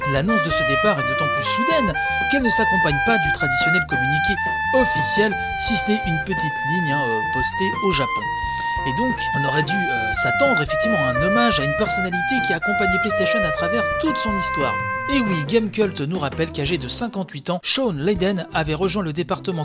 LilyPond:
\new Staff \with { instrumentName = "trumpet" } { \time 4/4 \tempo 4 = 124 c''8 d''8 dis''4 d''4 c''4 | g''4 a''4 g''4 f''4 | g''4 a''2 g''4~ | g''4 a''2~ a''8 ais''8 |
c'''4 ais''2 a''4 | g''4 f''4 dis''4 d''4 | dis''8 f''8 g''4 f''4 dis''4 | d''4 c''2. | }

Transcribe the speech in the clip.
L'annonce de ce départ est d'autant plus soudaine qu'elle ne s'accompagne pas du traditionnel communiqué officiel, si ce n'est une petite ligne hein, euh, postée au Japon. Et donc, on aurait dû euh, s'attendre effectivement à un hommage à une personnalité qui a accompagné PlayStation à travers toute son histoire. Et oui, Gamecult nous rappelle qu'âgé de 58 ans, Sean Layden avait rejoint le département